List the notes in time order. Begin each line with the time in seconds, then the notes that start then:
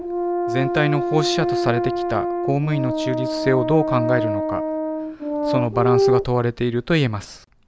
0.00 F4
2.60 D#4
5.20 D4
5.72 G4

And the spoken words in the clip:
全体の奉仕者とされてきた公務員の中立性をどう考えるのかそのバランスが問われていると言えます。